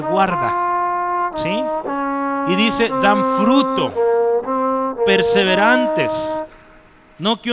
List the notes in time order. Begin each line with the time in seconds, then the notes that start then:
0.00 D#4
0.29 F4
1.32 D#4
1.86 C#4
2.88 C4
3.91 A#3
4.44 C4
4.95 A#3
5.45 D#4